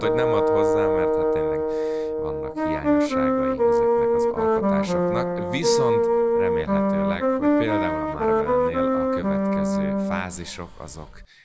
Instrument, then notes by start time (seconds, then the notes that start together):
bassoon
0.00 D#3
2.55 D#4
2.83 D4
3.09 C4
3.57 A#3
4.35 A3
4.60 G3
4.85 F3
5.61 A#3
6.66 G3
7.19 C4
7.40 D4
7.65 D#4
8.18 A3
8.45 B3
8.72 C4
9.21 G3